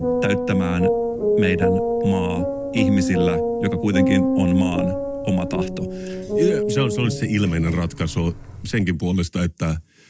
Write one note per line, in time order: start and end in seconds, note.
0.00 0.78 B3
0.79 1.18 A#3
1.19 1.58 G#3
1.59 2.37 A#3
2.37 2.76 C#4
2.76 3.13 C4
3.13 3.91 A#3
3.93 4.71 C4
4.74 5.51 C#4
5.52 6.28 F#3
6.28 7.03 G#3
7.03 7.81 C#3